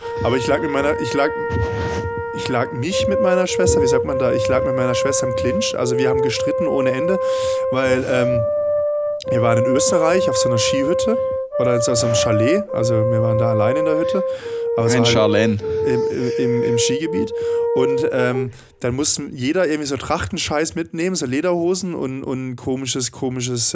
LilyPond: \new Staff \with { instrumentName = "horn" } { \time 4/4 \tempo 4 = 104 ais'1~ | ais'4 c''4 ais'4 c''4~ | c''2 a'4 c''4~ | c''2 d''2 |
c''1 | d''2 c''2~ | c''4 ais'2 a'4 | ais'4. a'8 ais'4. a'16 g'16 | }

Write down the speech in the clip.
Aber ich lag mit meiner, ich lag, ich lag mich mit meiner Schwester, wie sagt man da, ich lag mit meiner Schwester im Clinch. Also wir haben gestritten ohne Ende, weil ähm, wir waren in Österreich auf so einer Skihütte oder auf so einem Chalet. Also wir waren da allein in der Hütte. Aber Ein Charlene. Im, im, Im, Skigebiet. Und ähm, dann musste jeder irgendwie so Trachtenscheiß mitnehmen, so Lederhosen und, und komisches, komisches